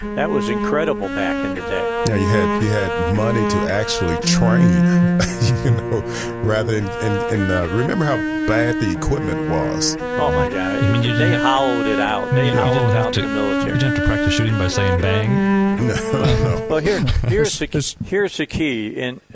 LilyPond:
\new Staff \with { instrumentName = "cello" } { \time 4/4 \tempo 4 = 114 gis2 cis'4 ais4 | gis4 ais4 gis4 ais4 | f2 ais,2~ | ais,4 ais4 d'8 ais8 dis'4~ |
dis'4 dis2 b4 | cis'4 d'4 cis'4 b4~ | b4 cis'4 d'4. cis'8 | b8 a8 g4 a2 | }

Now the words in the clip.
That was incredible back in the day. Yeah, you had you had money to actually train, you know, rather than and, and uh, remember how bad the equipment was. Oh my God! I mean you they have- hollowed it out. They You hollowed out to- the military. You didn't have to practice shooting by saying bang. No, well, no. Well, here, here's the here's the key, and